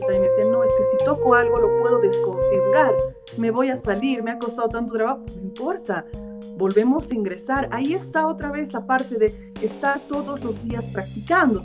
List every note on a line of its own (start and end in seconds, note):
0.00 1.17 C5
1.17 2.34 A#4
2.34 3.12 C5
3.12 11.01 A#4